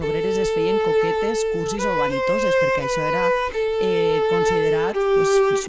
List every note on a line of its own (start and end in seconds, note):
0.01 1.77 A4
1.77 2.10 B4
2.10 2.80 C5
2.80 3.50 B4
3.53 4.93 A4
4.93 5.64 G4